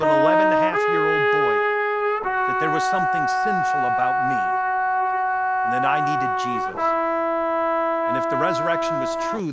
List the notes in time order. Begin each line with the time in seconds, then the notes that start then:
0.01 D#4
0.72 G#4
2.24 F#4
6.76 E4